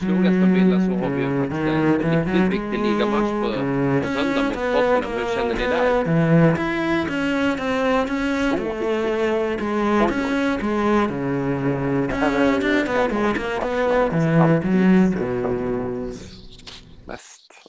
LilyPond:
\new Staff \with { instrumentName = "cello" } { \time 4/4 \tempo 4 = 119 fis2 cis4 dis4 | e8 fis8 gis2 cis4 | cis'4 b4 ais4 b4 | e4 e'4 cis'4 c'4 |
cis'4 a2 gis4 | cis'4 gis4 cis2 | cis'4 d'8 b8 gis8 ais8 b4 | e4 fis4 b,2 | }